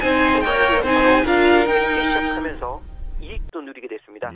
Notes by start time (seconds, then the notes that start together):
0.00 C4 D#4 C5 G#5
0.40 A#3 A#4 C#5 G5
0.83 C4 D#4 C5 G#5
1.24 D4 F4 A#4 F5
1.65 D#4 G5